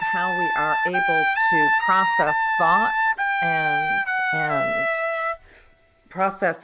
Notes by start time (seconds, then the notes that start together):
0.00 A5
0.93 G5
1.35 A5
1.80 A#5
2.26 A5
3.17 G5
4.06 F#5
4.49 E5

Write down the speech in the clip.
how we are able to process thoughts and and process